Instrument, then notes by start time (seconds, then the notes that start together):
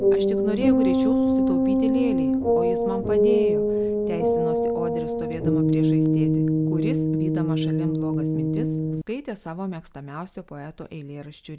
tuba
0.00 G3
0.61 C4
2.44 A#3
3.04 G#3
4.19 A#3
5.43 D#3